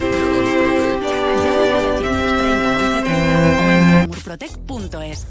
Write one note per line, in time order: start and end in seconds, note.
0.00 1.01 C4
0.00 1.00 E4
0.00 3.01 G4
0.00 1.00 C5
1.00 2.03 B3
1.00 2.01 D4
1.00 2.03 D5
2.03 4.06 C4
2.03 3.05 C4
2.03 3.04 E5
3.01 3.57 E3
3.01 4.03 C5
3.01 4.06 G5
3.57 4.06 F3